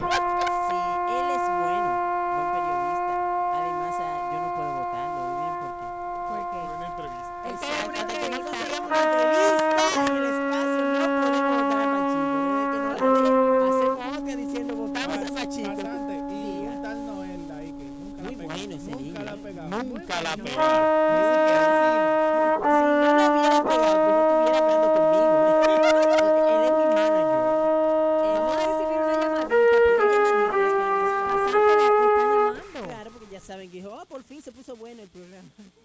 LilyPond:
\new Staff \with { instrumentName = "trombone" } { \time 4/4 \tempo 4 = 59 f'1~ | f'1~ | f'8. dis'4 cis'2~ cis'16~ | cis'8. c'4 cis'2~ cis'16~ |
cis'1~ | cis'16 dis'2 d'4 dis'8.~ | dis'1~ | dis'4 ais'8 gis'8 g'4 gis'4 | }